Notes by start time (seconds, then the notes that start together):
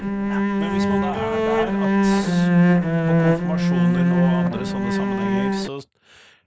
0.00 G3
1.14 A3
1.67 G3
2.25 F3
2.83 E3
3.38 F3
4.51 G3